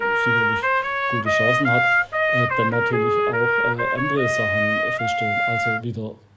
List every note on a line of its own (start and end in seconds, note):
0.00 0.62 A#4
0.62 0.82 C5
0.82 1.24 C#5
1.25 1.64 D#5
1.64 2.06 F5
2.12 2.49 D#5
2.49 2.70 C5
2.71 2.92 A#4
2.92 3.33 G#4
3.33 3.74 A#4
3.77 3.96 C5
3.96 4.16 C#5
4.16 4.98 D#5
4.98 5.81 F5